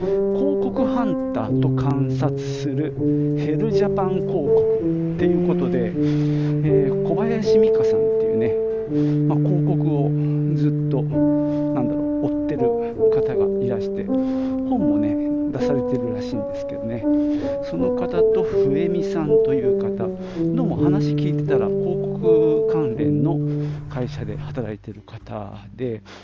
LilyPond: \new Staff \with { instrumentName = "tuba" } { \time 4/4 \tempo 4 = 81 g4 c'4 c4 cis4 | d4 g4 a8 e8 f4 | d4 g4 a2 | d2. d'4~ |
d'4 ais8 a8 g4 c'4 | d'4 b4 cis'4 d'8 cis'8 | b8 a8 g4 a8 g8 fis8 e8 | d4 g4 a4 d4 | }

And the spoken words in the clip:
広告ハンターと観察するヘルジャパン広告っていうことで、えー、小林美香さんっていうね、まあ、広告をずっと、なんだろう、追ってる方がいらして、本もね、出されてるらしいんですけどね、その方と笛美さんという方、どうも話聞いてたら、広告関連の会社で働いてる方で、